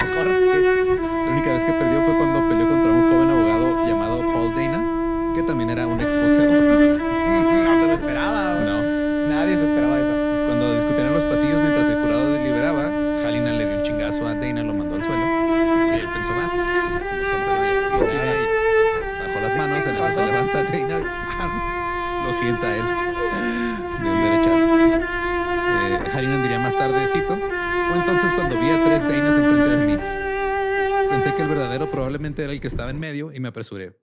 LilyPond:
\new Staff \with { instrumentName = "cello" } { \time 4/4 \tempo 4 = 60 fis'4 e'2.~ | e'2 d'4 e'4 | d'1~ | d'2. e'4 |
f'4 g'4 a'4 g'4~ | g'4 f'2. | e'4 f'4 g'4. f'8~ | f'8 e'8 d'4 g'2 | }